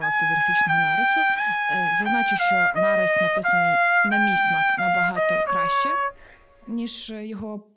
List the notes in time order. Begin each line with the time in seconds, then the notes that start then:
0.00 G#5
0.68 G5
1.36 G#5
2.05 G5
2.39 F5
2.75 D#5
3.43 F5
4.10 G5
4.78 F5
5.15 D#5
5.46 C#5